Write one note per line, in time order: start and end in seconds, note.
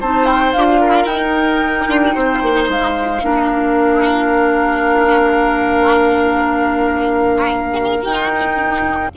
0.00 0.54 C4
0.00 0.55 D#4
0.00 0.80 C5
0.00 0.25 A5
0.25 0.52 G5
0.52 1.05 D4
0.52 1.09 F4
0.52 1.05 F5
0.80 2.14 A#4
1.05 1.85 D#4
1.05 3.20 D#4
1.05 2.66 G5
1.87 2.14 D4
2.15 2.42 C4
2.15 3.22 C5
2.42 2.68 A#3
2.68 3.21 G#3
2.68 8.03 F5
3.20 8.04 A#3
3.20 8.02 D4
3.20 9.09 A#4
8.03 9.09 D#4
8.03 9.09 G5